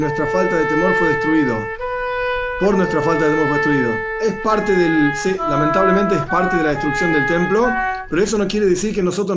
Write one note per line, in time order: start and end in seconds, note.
0.00 1.79 A4
1.79 2.68 B4
2.69 4.47 A4
4.47 5.36 G#4
5.36 6.26 E4
6.27 6.72 F#4
6.74 7.62 G#4
7.62 8.06 F#4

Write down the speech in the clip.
nuestra falta de temor fue destruido. Por nuestra falta de temor fue destruido. Es parte del, sí, lamentablemente es parte de la destrucción del templo, pero eso no quiere decir que nosotros